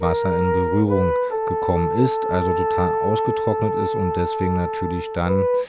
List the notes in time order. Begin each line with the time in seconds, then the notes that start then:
0.01 A#4
0.88 B4
1.30 A4
5.25 B4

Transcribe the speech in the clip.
Wasser in Berührung gekommen ist, also total ausgetrocknet ist und deswegen natürlich dann